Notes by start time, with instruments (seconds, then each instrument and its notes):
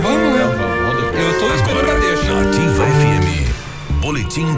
0.00 double bass A3, cello F4, horn C5, oboe F5
0.57 double bass A#3, horn A#4, oboe D5
1.13 double bass D#4, cello F#4, horn A4, oboe C5
1.41 cello G4, horn G4
1.68 double bass F#3, cello D4, horn A4, oboe D5
2.24 double bass G3, horn G4, oboe A#4
2.79 double bass D3, oboe A4
3.06 horn F#4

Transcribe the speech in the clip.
vamos, né? Então vamos, rodovia. Eu tô esperando a Agora, deixa. na Ativa FM, Boletim